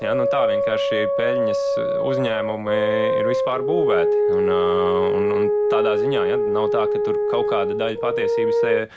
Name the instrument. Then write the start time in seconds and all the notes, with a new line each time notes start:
horn
0.00 C#5
2.64 C5
3.52 G#4
7.94 A#4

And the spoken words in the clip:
Ja? Nu, tā vienkārši peļņas uzņēmumi ir vispār būvēti. Un, un, un tādā ziņā ja? nav tā, ka tur kaut kāda daļa patiesības